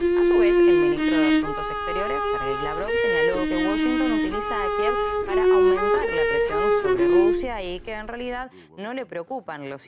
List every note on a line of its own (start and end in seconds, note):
0.00 0.96 F4
0.97 1.42 D#4
1.42 2.86 G#4
2.87 3.34 A#4
3.34 4.30 D#4
4.31 5.27 G#4
5.30 5.76 F#4
5.76 6.00 G#4
6.02 6.49 A#4
6.49 6.84 G#4
6.84 6.96 F#4
6.97 7.45 F4